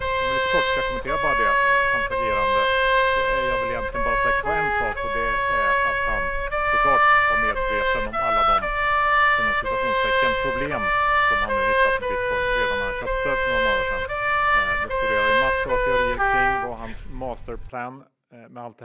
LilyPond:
\new Staff \with { instrumentName = "oboe" } { \time 4/4 \tempo 4 = 115 c''2 cis''2 | c''2.~ c''8 cis''8~ | cis''8 gis'4 cis''2~ cis''8~ | cis''8 d''2 c''4 e''8~ |
e''8 d''2 c''4.~ | c''8 d''4. c''4 b'4~ | b'4 c''2 d''4~ | d''8 c''4. b'4 g'4 | }